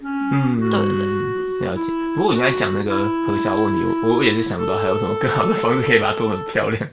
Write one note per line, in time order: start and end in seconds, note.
0.00 0.57 C#4
0.57 1.71 F#4
1.71 2.29 E4
2.31 2.85 F#4
2.85 4.55 E4
4.55 6.55 A4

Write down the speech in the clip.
嗯，对对对，了解。不过你刚才讲那个核销问题，我我也是想不到还有什么更好的方式可以把它做得很漂亮。